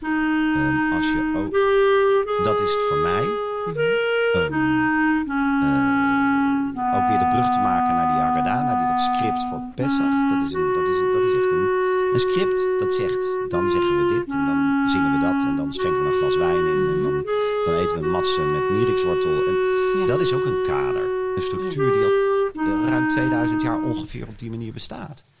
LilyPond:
\new Staff \with { instrumentName = "clarinet" } { \time 4/4 \tempo 4 = 80 dis'2 g'4 gis'4~ | gis'4 ais'4 dis'4 cis'4~ | cis'4 b2.~ | b4 cis'4 fis'2~ |
fis'2 f'4 cis'4~ | cis'4 fis'2 gis'4 | fis'1~ | fis'4 g'4 dis'2 | }